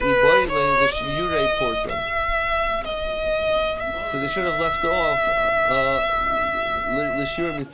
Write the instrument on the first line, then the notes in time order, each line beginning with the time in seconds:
violin
0.00 B4
0.48 C#5
0.91 D#5
1.88 E5
2.84 D#5
3.79 E5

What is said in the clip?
iboyle l'shiyure porta. So they should have left off. Uh, means